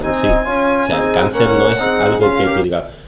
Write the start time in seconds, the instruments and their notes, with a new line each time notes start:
0.00 bassoon C4, trombone D#4, horn D#5, violin G#5
0.44 bassoon C#4, trombone F4, horn C#5
0.89 bassoon C4, trombone D#4, horn G#4
1.32 bassoon A#3, trombone C#4, horn C#5, violin F#5
1.77 bassoon C4, trombone D#4, horn G#4
2.19 bassoon C#4, trombone F4, violin F5
2.46 trombone G4, horn A#4